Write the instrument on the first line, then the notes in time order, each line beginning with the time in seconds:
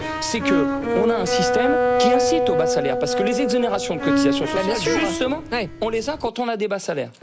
double bass
0.00 D#4
0.40 C#4
0.82 A#3
1.25 B3
3.99 C#4
4.43 D#4
4.83 E4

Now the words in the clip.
c'est que on a un système qui incite au bas salaire, parce que les exonérations de cotisations Bah, sociales, sûr. justement, on les a quand on a des bas salaires.